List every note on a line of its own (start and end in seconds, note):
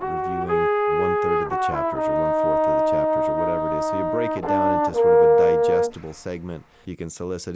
0.00 0.48 F#4
0.48 1.47 G#4
1.50 1.73 F#4
1.73 1.95 E4
1.95 4.41 D#4
4.46 4.92 D4
4.92 5.91 A#3